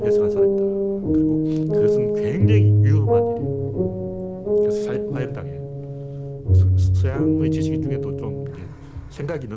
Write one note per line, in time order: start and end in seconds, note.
0.00 0.34 G#3
0.34 1.02 G3
1.05 1.68 D#3
1.68 2.36 G#3
2.39 3.07 G#2
3.07 3.39 A#3
3.39 3.73 C#3
3.76 4.44 F#3
4.44 5.10 G#3
5.10 6.46 C#3
6.46 7.14 F#2
7.16 7.82 D#3
7.82 8.50 C#3